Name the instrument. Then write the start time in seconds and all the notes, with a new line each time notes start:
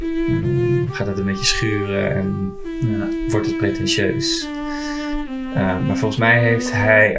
viola
0.01 E4
0.43 F4
0.88 G4
2.64 E4
4.41 D4
5.26 C4
6.18 B3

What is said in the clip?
Mm, gaat het een beetje schuren en Ja. wordt het pretentieus. Eh, maar volgens mij heeft hij,